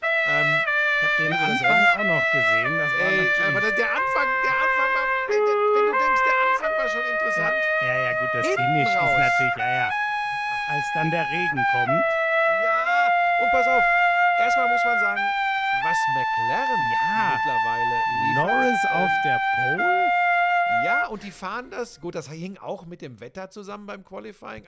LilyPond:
\new Staff \with { instrumentName = "trumpet" } { \time 4/4 \tempo 4 = 91 e''4 d''4 g''8 f''8 e''4 | d''2 c''2 | gis'4 c''4 dis''2~ | dis''4 f''4. fis''8 gis''4~ |
gis''4. g''8 e''4. f''8~ | f''2. g''4 | a''1 | g''2 f''2 | }